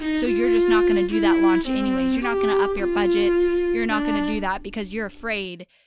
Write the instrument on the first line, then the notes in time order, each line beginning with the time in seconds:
viola
0.00 D#4
0.26 F4
1.11 E4
1.64 C4
2.21 G4
2.79 F4
3.88 D4